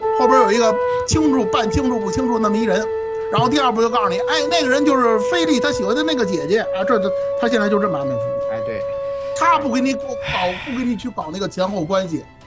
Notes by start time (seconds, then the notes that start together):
0.01 A4
0.52 B4
1.10 A4
3.88 B4
6.61 C#5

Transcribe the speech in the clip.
后边有一个清楚半清楚不清楚那么一人，然后第二步就告诉你，哎，那个人就是菲利他喜欢的那个姐姐啊，这这他现在就这么安排伏笔。哎，对，他不给你搞，不给你去搞那个前后关系，